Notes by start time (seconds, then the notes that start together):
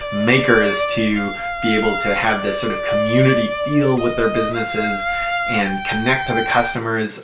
0.00 D5
1.15 F5
2.26 D5
3.97 D#5
4.53 F5
5.63 G5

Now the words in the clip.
makers to be able to have this sort of community feel with their businesses and connect to the customers